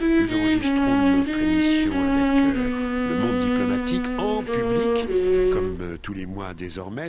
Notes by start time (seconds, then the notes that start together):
0.00 E4
0.28 D#4
0.61 C#4
1.26 D#4
1.91 C#4
2.54 B3
4.47 A#3
5.08 F#3